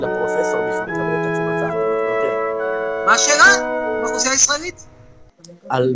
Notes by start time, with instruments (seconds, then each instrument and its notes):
0.00 tuba F#3, trombone D#4, horn A4, trumpet F#5
0.87 tuba E3, trombone E4, horn G#4, trumpet G#5
1.69 tuba A3, horn C#5, trumpet E5
2.58 trumpet F#5
3.42 tuba B3, trombone D#4, horn B4
3.83 horn A4